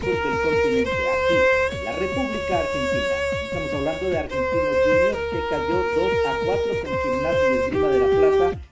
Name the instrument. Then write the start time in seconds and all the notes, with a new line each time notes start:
violin
0.01 A#4
0.85 C5
1.69 C#5
4.29 C5
5.12 A#4
6.85 C5
7.73 G4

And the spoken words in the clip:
sur del continente, aquí en la República Argentina. Estamos hablando de Argentinos Juniors que cayó 2 a 4 con Gimnasia y Esgrima de la Plata